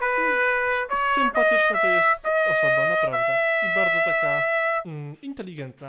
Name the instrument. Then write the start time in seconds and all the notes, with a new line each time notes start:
trumpet
0.00 B4
0.89 C#5
1.34 D#5
1.73 E5
2.24 D#5
3.11 E5